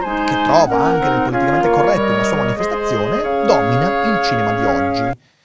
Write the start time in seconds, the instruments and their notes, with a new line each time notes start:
0.00 bassoon G#3, clarinet D#4, oboe C5, flute G#5
0.65 bassoon A#3, clarinet C#4, oboe A#4, flute F#5
0.99 bassoon C4, clarinet D#4
1.29 bassoon C#4, clarinet F4, oboe G#4, flute F5
1.61 bassoon A#3, oboe C#5
1.93 bassoon G3, clarinet A#4, flute D#5
2.56 bassoon G#3, clarinet G#4, oboe C5
3.22 bassoon C#3, oboe C#5, flute F5
4.50 bassoon C#4